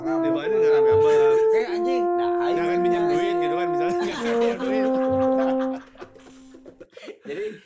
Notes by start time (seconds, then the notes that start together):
0.00 E4
0.42 A4
1.67 F4
4.17 A#3
4.57 C4